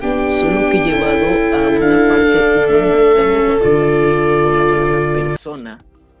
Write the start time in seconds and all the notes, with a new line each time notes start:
0.00 B3 D4 G4 G5
0.89 C#4 E4 A4
1.79 D4 F5
2.25 D4
2.67 A3 E5
3.15 C#4
3.60 D3 F4 D5